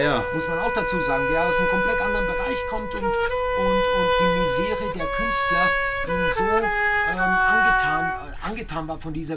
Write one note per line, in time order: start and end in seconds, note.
0.00 3.01 B4
3.01 3.29 A#4
3.29 4.94 B4
4.98 6.07 C#5
6.07 6.35 B4
6.35 6.61 A4
6.61 7.16 G#4
7.17 8.27 F#4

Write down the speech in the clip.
ja. Muss man auch dazu sagen. Der aus einem komplett anderen Bereich kommt und, und, und die Misere der Künstler ihn so ähm, angetan, äh, angetan war von dieser